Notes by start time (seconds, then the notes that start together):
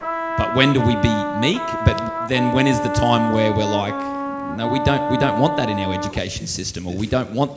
0.01 E4
0.76 D4
1.54 E4
2.34 D4
3.85 C#4
4.60 D4